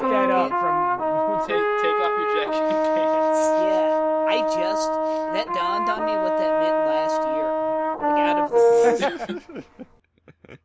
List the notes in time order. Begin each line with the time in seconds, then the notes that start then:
0.00 C4
0.50 F4
0.99 D#4
1.49 G#4
2.46 D#4
5.46 F4
5.98 D#4
8.01 D4
8.50 A#3